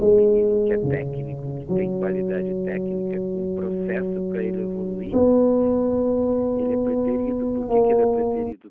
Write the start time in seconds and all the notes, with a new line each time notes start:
0.00 G#3
0.83 C#3
1.68 F#3
5.12 B3
7.69 A#3